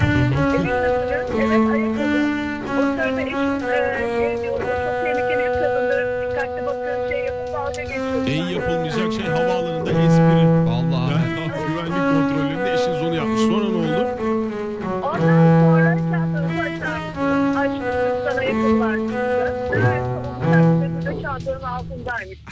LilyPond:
\new Staff \with { instrumentName = "double bass" } { \time 4/4 \tempo 4 = 91 d'8 cis'8 b4 a4 d'4 | cis'8 c'8 cis'8 b8 ais4 b4~ | b1 | c'4 b8 a8 b4 e4~ |
e4 e'8 dis'8 cis'4 b4 | a4 b8 a8 gis8 fis8 e4~ | e4 e'8 dis'8 cis'4 b4 | a4 b4 b,4 e4 | }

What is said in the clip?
Hı hı. Emin misiniz? Evet ayakkabı. O sırada eşim e, şey diyor o çok tehlikeli bir kadındır. Dikkatli bakın şey yapın dalga geçiyor. En yapılmayacak şey havaalanında espri. Vallahi Yani güvenlik kontrollerinde eşiniz onu yapmış. Sonra ne oldu? Ondan sonra çantanızı açar mısınız? Açtım. Üstten ayakkabılar çıktı. Meğerse o bıçak seti de çantanın altındaymış.